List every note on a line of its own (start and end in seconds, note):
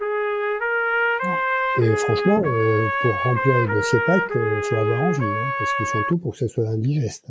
0.00 0.60 G#4
0.60 1.19 A#4
1.19 1.80 C5
1.81 2.42 G#4
2.43 3.35 C#5
3.35 3.66 C5
3.67 4.29 A#4
4.29 5.19 G#4
5.19 6.11 C#5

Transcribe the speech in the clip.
Ouais. Et franchement, euh, pour remplir les dossiers PAC, euh, faut avoir envie, hein, parce qu'ils font tout pour que ce soit indigeste.